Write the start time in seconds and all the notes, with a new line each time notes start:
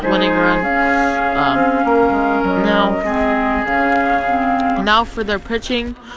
0.00 G#3 D#4 G#4 C5
0.60 C#4 F5
1.53 C4
1.84 A#3 A#4
2.10 G#3
2.43 F#3 D#5
3.02 G#3 C4 G#4
3.64 C#3 C#4 F5
4.27 C4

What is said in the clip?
winning run. Um, now, now for their pitching,